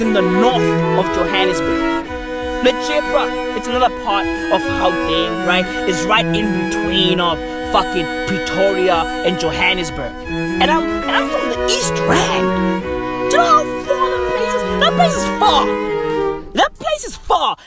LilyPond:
<<
  \new Staff \with { instrumentName = "violin" } { \time 4/4 \tempo 4 = 117 b'2. e''4 | fis''1 | gis''2 fis''2 | gis''2 fis''2~ |
fis''1 | gis''4 e''4 dis''4 cis''4~ | cis''4 b'2 dis''4~ | dis''4 cis''4 b'4 ais'4 | }
  \new Staff \with { instrumentName = "violin" } { \time 4/4 fis'4 gis'8 a'8 b'4. ais'8 | b'1~ | b'4 cis''2 b'4~ | b'1~ |
b'1~ | b'4. cis''4 b'4. | ais'4 fis'2 b'4~ | b'4. ais'4 gis'4 g'8 | }
  \new Staff \with { instrumentName = "viola" } { \time 4/4 dis'4 e'8 fis'8 gis'8 fis'8 e'4 | dis'1 | e'2. dis'4 | e'2 dis'2~ |
dis'1 | e'4. cis'8 dis'16 e'16 fis'8 gis'4 | fis'8 e'8 dis'2 fis'4 | gis'4. dis'2~ dis'8 | }
  \new Staff \with { instrumentName = "cello" } { \time 4/4 b4 e4 e'8 d'8 cis'4 | b1 | e'8 dis'8 cis'8 b8 a8 fis8 b4 | e8 fis8 gis8 e8 b2~ |
b1 | e8 fis8 gis8 ais8 b4 e4 | fis4 b,2 b8 ais8 | gis8 fis8 f8 g8 gis4 dis4 | }
>>